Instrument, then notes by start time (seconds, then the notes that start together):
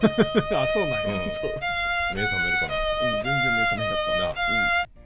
violin
0.00 D#5
1.60 F5
2.16 F#5
2.69 D#5
3.24 F5
3.77 D#5
4.35 F5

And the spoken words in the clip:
あ、そうなんや。うんそう。目覚めるかなと思って。うん全然目覚めへんかった。なあ、うん。